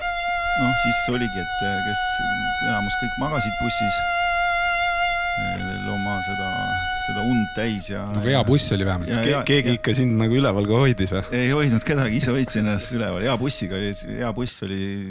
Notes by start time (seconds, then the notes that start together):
0.00 F5
1.12 F#5
3.34 F5
5.59 F#5
7.80 D#5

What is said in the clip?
noh, siis oligi, et äh, kes enamus kõik magasid bussis veel oma seda, seda und täis ja. nagu hea buss oli vähemalt. Ke. keegi ja, ikka sind nagu üleval ka hoidis või? ei hoidnud kedagi, ise hoidsin ennast üleval, hea bussiga oli, hea buss oli,